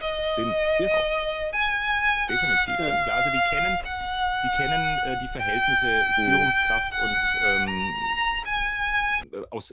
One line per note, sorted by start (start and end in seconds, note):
0.00 1.52 D#5
1.52 2.28 G#5
2.28 2.66 F#5
2.66 3.82 F5
3.85 5.38 F#5
5.38 6.91 G5
6.91 7.66 F#5
7.66 8.43 A#5
8.45 9.22 G#5